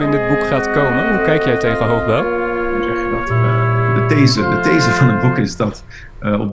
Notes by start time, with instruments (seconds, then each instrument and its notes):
0.00 tuba G#3, viola C4, oboe G#4, trumpet D#5
0.55 oboe F#4
1.13 tuba A3
1.63 oboe F4
2.16 viola F3, tuba A#3, trumpet C#5
3.26 tuba A#2, viola G3, oboe E4
4.35 tuba F3, viola A3, oboe F4, trumpet C5